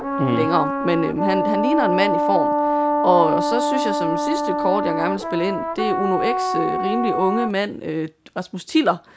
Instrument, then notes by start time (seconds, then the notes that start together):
trombone
0.00 C#4
1.15 D4
5.21 E4
5.77 F#4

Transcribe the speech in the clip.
mm. længere. Men øh, han, han ligner en mand i form. Og, og så synes jeg som sidste kort, jeg gerne vil spille ind, det er Uno X, øh, rimelig unge mand, øh, Rasmus Tiller,